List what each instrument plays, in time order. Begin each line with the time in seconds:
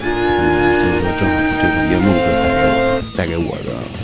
0.00 cello D4, viola F4, violin A#4 G#5
1.01 cello D#4, viola D#4, violin G5
1.99 cello A3, viola C4, violin C5 F5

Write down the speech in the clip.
嗯，就是说，正好是这首《月梦歌》带给我们、带给我的，